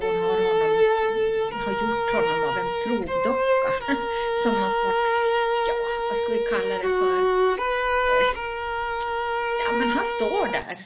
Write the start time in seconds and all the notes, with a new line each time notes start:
0.00 A4
1.51 A#4
3.07 C5
3.80 A#4
6.83 F#4
7.58 B4
8.34 A#4